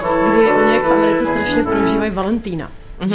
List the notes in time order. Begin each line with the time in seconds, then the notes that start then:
0.00 E3 E4 A4 C#5
0.41 D3 F#4 B4
0.82 E3 E4
1.23 E2 G#4
1.45 D4
1.63 A2 C#4 E4 A4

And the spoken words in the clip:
kdy oni jak v Americe strašně prožívají Valentína mm-hmm.